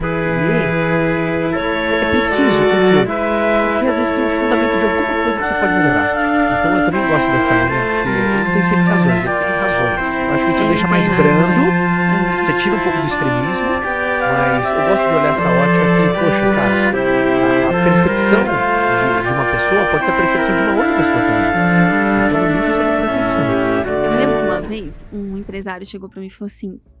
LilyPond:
<<
  \new Staff \with { instrumentName = "clarinet" } { \time 4/4 \tempo 4 = 78 b'2 cis''4 d''4 | e''4 cis''2 fis''4 | f''4 g''4 a''2 | g''2 a''2~ |
a''2 g''8 f''8 e''4 | d''2 c''2 | f''4 g''2 f''4~ | f''4 e''2 d''4 | }
  \new Staff \with { instrumentName = "trumpet" } { \time 4/4 gis'2 a'2 | b'4 a'2.~ | a'4 c''4. ais'8 c''8 d''16 e''16 | d''4 c''2.~ |
c''4 d''2~ d''8 c''8~ | c''4 b'4 g'4 a'8 ais'8 | c''4 d''4 c''8 ais'8 a'4~ | a'2~ a'8 g'8 fis'4 | }
  \new Staff \with { instrumentName = "cello" } { \time 4/4 e'2. fis'4 | e'2. d'4~ | d'4 e'4 f'2~ | f'4 e'4 f'2~ |
f'2 g'2 | a'4 g'8 f'8 e'4 f'4~ | f'2 e'2 | d'2 cis'4 a4 | }
  \new Staff \with { instrumentName = "cello" } { \time 4/4 e2 a4 gis8 fis8 | gis4 a2 d'4~ | d'4 c'8 ais8 a8 g8 f4 | ais4 c'4 f2 |
f'8 e'8 d'8 c'8 b4 c'4 | f4 g4 c4 f8 g8 | a4 ais4 c'4 d'4 | f8 g8 a4 a,4 d4 | }
>>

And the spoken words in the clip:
ler, é preciso, por quê? Porque às vezes tem um fundamento de alguma coisa que você pode melhorar. Então eu também gosto dessa linha, que ele não tem sempre razões, ele tem razões. Eu acho que isso Ele deixa mais brando. É. você tira um pouco do extremismo, mas eu gosto de olhar essa ótica que, poxa, cara, a, a percepção de, de uma pessoa pode ser a percepção de uma outra pessoa também. Então, no mínimo, você tem que dar atenção. Eu me lembro que uma vez um empresário chegou pra mim e falou assim: